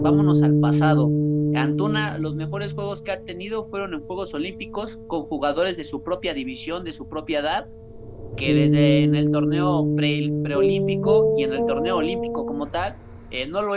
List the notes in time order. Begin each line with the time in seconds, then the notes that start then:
0.00 D3
2.08 A3
8.44 D3
10.54 G3
11.03 A3
11.55 A#3